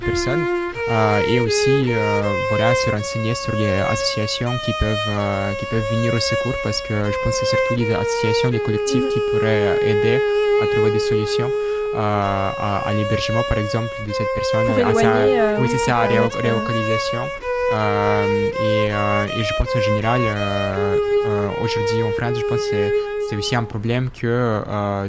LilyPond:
\new Staff \with { instrumentName = "violin" } { \time 4/4 \tempo 4 = 81 f'4 ais'4 gis'8 ais'8 c''4 | cis''2 dis''4 cis''4~ | cis''4. c''4 ais'4 gis'8~ | gis'1~ |
gis'8 cis''2~ cis''8 c''4 | gis'4 ais'8 b'8 cis''4. b'8 | ais'4 c''8 cis''8 dis''8 c''8 cis''8 dis''8 | gis'4 ais'4 gis'2 | }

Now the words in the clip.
personne, et aussi, voilà, se renseigner sur les associations qui peuvent, qui peuvent venir au secours, parce que je pense que c'est surtout les associations, les collectifs mm-hmm. qui pourraient aider à trouver des solutions euh, à, à l'hébergement par exemple de cette personne Pour éloigner, à sa, oui, c'est ça à relocalisation euh, et, euh, et, je pense en général, euh, euh aujourd'hui en France, je pense que c'est aussi un problème que euh,